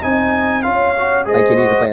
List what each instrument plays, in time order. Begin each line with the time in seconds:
0.00 tuba C4, trombone D#4, horn D#5, trumpet G#5
0.62 tuba C#4, trombone F4, horn C#5, trumpet F5
0.98 trombone F#4
1.24 tuba G#3, trombone G#4, horn C5, trumpet D#5
1.56 trombone F#4